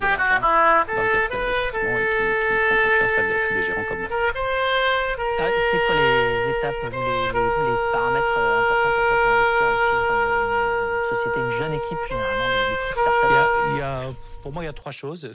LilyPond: \new Staff \with { instrumentName = "oboe" } { \time 4/4 \tempo 4 = 139 g'8 fis'8 e'4 a'4 b'4 | a'1~ | a'4. ais'8 c''2 | ais'1 |
c''4 ais'2.~ | ais'1~ | ais'1 | c''2 ais'2 | }